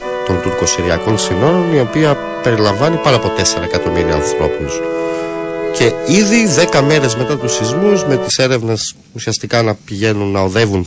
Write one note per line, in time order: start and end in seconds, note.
0.00 0.93 B3
0.00 1.84 F#4
0.00 0.91 B4
0.00 2.77 D5
0.92 1.82 F#3
0.92 1.85 A4
1.82 2.75 G#3
1.82 3.68 E4
1.82 3.22 B4
2.77 3.69 A3
2.77 3.69 C#5
3.22 4.60 A4
3.69 4.61 D3
3.69 4.61 F#4
3.69 6.43 B4
4.62 6.46 E3
4.62 7.38 E4
4.62 6.46 G#4
6.43 7.37 A3
6.43 8.30 A4
6.43 7.36 C#5
7.37 7.83 G#3
7.37 8.30 F#4
7.37 8.30 D5
7.83 8.29 F#3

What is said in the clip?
των τουρκοσυριακών συνόρων η οποία περιλαμβάνει πάνω από 4 εκατομμύρια ανθρώπους Και ήδη 10 μέρες μετά τους σεισμούς με τις έρευνες ουσιαστικά να πηγαίνουν να οδεύουν